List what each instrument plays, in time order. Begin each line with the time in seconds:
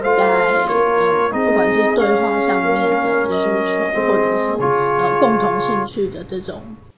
0.00 tuba A3, trombone F4, horn C5, trumpet F5
0.67 tuba A#3, horn A#4, trumpet C#5
1.31 tuba C4, trombone D#4, horn G#4, trumpet D#5
1.97 tuba C#4, trombone C#4, trumpet F5
2.63 tuba A#3, horn A#4
3.27 tuba F#3, trumpet D#5
3.93 tuba G#3, trombone C4, horn G#4
4.58 tuba C#3, trombone F4, trumpet C#5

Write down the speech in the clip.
在嗯，不管是对话上面的需求，或者是呃共同兴趣的这种